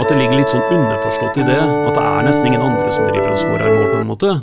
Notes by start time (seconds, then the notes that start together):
0.00 A3 E4 C#5 A5
1.35 D3 D4 A4 F#5
2.24 D4
2.48 C#4
2.71 B3 B4
2.94 A3
3.13 G3 E5
3.36 E3
3.59 A3 C#4 A4
3.82 G4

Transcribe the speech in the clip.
at det ligger litt sånn underforstått i det. At det er nesten ingen andre som driver og skårer mål. på en måte.